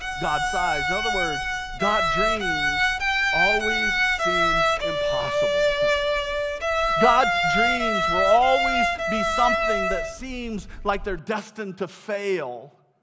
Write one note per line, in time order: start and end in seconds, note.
0.00 1.79 F#5
1.79 2.39 E5
2.40 2.99 F#5
2.99 3.59 G5
3.59 4.19 F#5
4.19 4.79 E5
4.80 6.60 D5
6.61 7.20 E5
7.20 7.79 F5
7.79 8.39 E5
8.41 8.98 F5
8.98 10.18 E5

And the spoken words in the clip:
God sized. In other words, God dreams always seem impossible. God dreams will always be something that seems like they're destined to fail